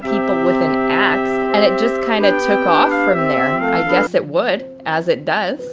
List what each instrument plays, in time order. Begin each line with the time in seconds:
0.00 bassoon C3, clarinet C4 G4, trumpet E5
1.47 bassoon C4
2.16 bassoon B3, clarinet D4, trumpet G5
2.44 clarinet C4
2.66 clarinet D4
2.91 trumpet F5
3.13 clarinet C4, bassoon C4, trumpet E5
3.60 bassoon A3, clarinet A4, trumpet F5
3.84 bassoon B3, clarinet D4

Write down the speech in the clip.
people with an axe, and it just kind of took off from there. I guess it would, as it does.